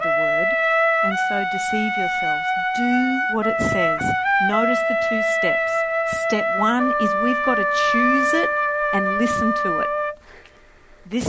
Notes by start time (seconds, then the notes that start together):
0.00 E5
1.10 F#5
3.41 E5
3.98 F#5
4.24 G5
4.52 E5
6.78 D5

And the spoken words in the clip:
the word and so deceive yourselves. Do what it says. Notice the two steps. Step one is we've got to choose it and listen to it. This